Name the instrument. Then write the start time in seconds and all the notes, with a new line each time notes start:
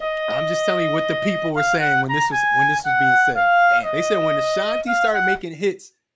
clarinet
0.00 D#5
1.54 F5
1.79 F#5
2.07 A#5
2.31 G#5
2.83 F#5
3.34 F5
3.82 D#5
4.85 F5
5.12 F#5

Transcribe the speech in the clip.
I'm just telling you what the people were saying when this was when this was being said. Damn. They said when Ashanti started making hits